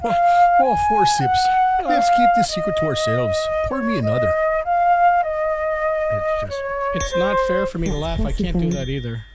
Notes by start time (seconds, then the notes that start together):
0.00 F5
0.62 G#5
1.19 F#5
1.85 F5
2.48 D#5
3.69 C#5
4.01 D#5
4.64 F5
5.23 D#5
6.48 C#5
7.10 C5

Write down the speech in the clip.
Oh, oh, four sips. Let's keep this secret to ourselves. Pour me another. It's just It's not fair for me to That's laugh. I can't do that either.